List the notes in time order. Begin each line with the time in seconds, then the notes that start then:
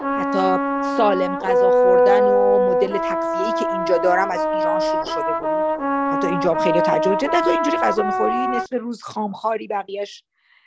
0.00 C#4
1.46 B3
2.89 E4
4.33 D#4
5.06 E4
5.42 D#4
5.78 C#4
6.51 D#4
7.25 E4
7.97 F#4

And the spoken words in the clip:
حتی سالم غذا خوردن و مدل تغذیه‌ای که اینجا دارم از ایران شروع شده بود. حتی اینجا هم خیلی تعجب جدا تو اینجوری غذا می‌خوری نصف روز خام خاری بقیهش